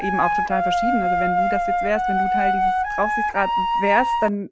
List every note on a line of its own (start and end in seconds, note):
0.00 0.48 G#5
0.48 1.91 F5
1.91 2.83 F#5
2.83 3.31 G#5
3.33 4.28 A#5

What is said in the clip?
eben auch total verschieden. Also wenn du das jetzt wärst, wenn du Teil dieses Draufsichtsrats wärst, dann